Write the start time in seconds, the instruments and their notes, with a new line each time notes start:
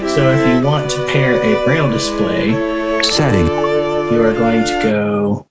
0.00 cello C4, viola E4, violin G4 E5
0.31 violin A4
0.61 cello B3, viola F#4, violin B4 D5
1.86 cello G#3, viola E4
2.46 cello A3, violin A4 C#5
3.10 cello D3, viola F4, violin D5
4.34 cello D4, violin F5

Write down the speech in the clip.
So if you want to pair a braille display, Setting. you are going to go